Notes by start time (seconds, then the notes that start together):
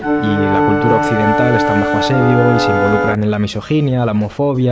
0.00 D3 D4 A4 F#5
1.08 D4
2.10 B3 G#4 F5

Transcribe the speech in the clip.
y la cultura occidental están bajo asedio y se involucran en la misoginia, la homofobia,